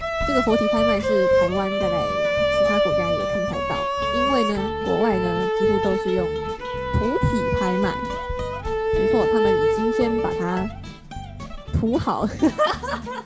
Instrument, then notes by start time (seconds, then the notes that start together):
violin
0.00 E5
0.49 D5
1.02 C5
1.50 D5
3.53 C#5
4.55 A4
6.59 B4
8.62 A4